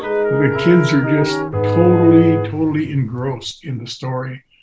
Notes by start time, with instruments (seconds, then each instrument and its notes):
0.00 tuba G#3, trombone D#4, horn G#4, trumpet B4
0.24 trumpet A#4
0.53 tuba C#3, trombone E4
1.00 tuba D#3, trombone D#4, horn G4
1.28 trombone C#4
1.50 tuba G#2, trombone B3, horn D#4, trumpet G#4